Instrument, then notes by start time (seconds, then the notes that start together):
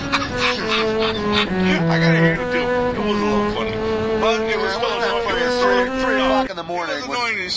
cello
0.00 C#4
0.29 B3
0.60 A3
1.15 G#3
1.49 F#3
1.77 E3
2.36 B3
2.95 G#3
3.53 A3
4.70 A#3
5.32 B3
5.87 C4